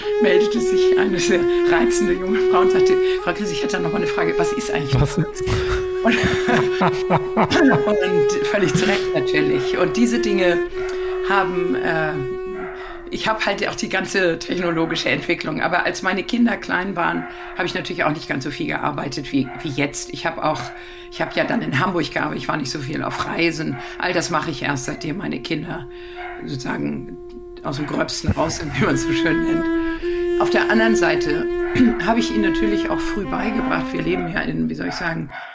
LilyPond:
\new Staff \with { instrumentName = "viola" } { \time 4/4 \tempo 4 = 56 gis'8 fis'8 f'4 fis'4 gis'4~ | gis'4 fis'2 gis'4 | fis'4. f'8 fis'2 | f'1~ |
f'1~ | f'1~ | f'2. e'4 | f'2 e'4 c'4 | }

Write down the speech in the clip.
meldete sich eine sehr reizende junge Frau und sagte, Frau Krise, ich hätte da noch mal eine Frage, was ist eigentlich was? Fax? Und, und völlig zu Recht natürlich. Und diese Dinge haben, äh, ich habe halt auch die ganze technologische Entwicklung, aber als meine Kinder klein waren, habe ich natürlich auch nicht ganz so viel gearbeitet wie, wie jetzt. Ich habe auch ich habe ja dann in Hamburg gearbeitet, ich war nicht so viel auf Reisen. All das mache ich erst, seitdem meine Kinder sozusagen aus dem Gröbsten raus sind, wie man es so schön nennt. Auf der anderen Seite habe ich ihnen natürlich auch früh beigebracht. Wir leben ja in, wie soll ich sagen,